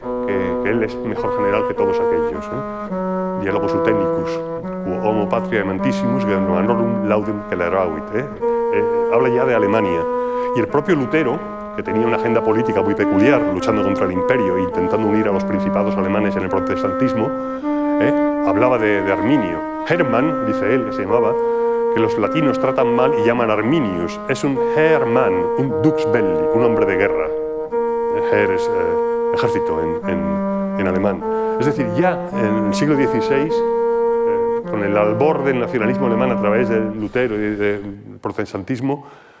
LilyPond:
\new Staff \with { instrumentName = "bassoon" } { \time 4/4 \tempo 4 = 52 b,4 b8 ais8 gis8 fis8 e4 | fis4 g4~ g16 gis4 ais8.~ | ais16 b4 gis4 a4 d'8 c'16~ | c'16 b8 a8 g4 c'4 d'8.~ |
d'16 dis'4 c'4 ais4 c'8 ais16~ | ais16 gis4 ais4 dis4.~ dis16 | ais2 g4 a8 f8 | g8 a8 ais4 f4 g4 | }